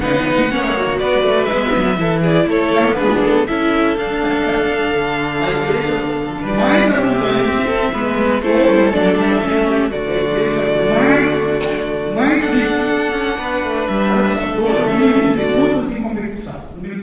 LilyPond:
<<
  \new Staff \with { instrumentName = "violin" } { \time 4/4 \tempo 4 = 121 fis''2 d''4 e''4~ | e''8 d''8 cis''4 b'8 a'8 e''4 | f''1~ | f''4 d''4 e''2~ |
e''4 c''4 d''8 e''4. | d''1~ | d''4 fis''2. | e''4. d''8 e''4 d''4 | }
  \new Staff \with { instrumentName = "violin" } { \time 4/4 b'4 cis''4 b'2 | a'8 gis'8 a'4 gis'4 a'4~ | a'1~ | a'4 b'4 g'4. a'8 |
b'4 a'2~ a'8 g'8 | fis'1~ | fis'4 a'2 b'4~ | b'4 a'2. | }
  \new Staff \with { instrumentName = "viola" } { \time 4/4 dis'4 cis'8 fis'4. b4 | e'2 d'4 e'4 | d'1~ | d'2 c'2 |
b4 e'4 d'4 cis'4 | a1~ | a4 d'2.~ | d'4. cis'16 b16 cis'4 fis'4 | }
  \new Staff \with { instrumentName = "cello" } { \time 4/4 b4 ais4 b8 a8 gis8 fis8 | e4 a4 b4 cis'4 | d'2 d2~ | d4 g4 c4 c'4 |
gis4 a8 g8 fis8 g8 a4 | d1~ | d4 d'4. cis'8 b8 a8 | g4 a2 d4 | }
>>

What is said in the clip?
vai. Não fica cutucando aí. Fica na tua. A igreja mais abundante, segundo todo o Novo Testamento, é a igreja mais, mais rica. Olha só, 12. Número 1, um, disputas e competição. Número